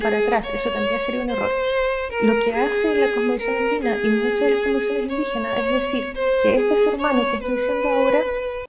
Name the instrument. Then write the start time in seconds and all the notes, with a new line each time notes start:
violin
0.00 G#4
0.43 C#5
1.28 C5
2.10 A#4
2.53 G#4
3.38 A#4
3.81 G#4
5.09 C#5
6.14 C5
6.56 G#4
6.98 C#5
7.40 B4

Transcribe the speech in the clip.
para atrás, eso también sería un error. Lo que hace la cosmovisión andina y muchas de las cosmovisiones indígenas es decir que este ser humano que estoy diciendo ahora